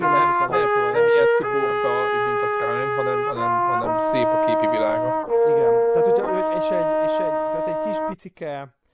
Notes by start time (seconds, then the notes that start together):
0.01 F4
0.51 G#4
0.94 A#4
1.43 G#4
3.35 F4
3.85 D#4
5.27 A#3
6.25 D#4